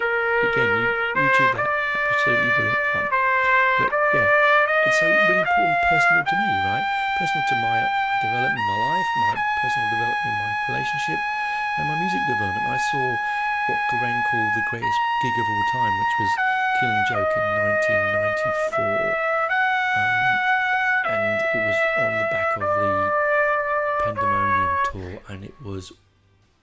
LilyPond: \new Staff \with { instrumentName = "trumpet" } { \time 4/4 \tempo 4 = 77 ais'4. c''8 d''2 | c''4 d''4 dis''4 f''4 | g''2. ais''4 | gis''1~ |
gis''2. ais''4~ | ais''4 fis''4 dis''2 | e''4 fis''2 e''4~ | e''4 d''2 cis''4 | }